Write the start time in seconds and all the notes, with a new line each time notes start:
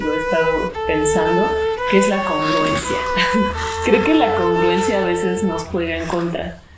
0.00 B4
0.74 A4
1.76 B4
2.11 C#5
2.83 B4
3.53 A4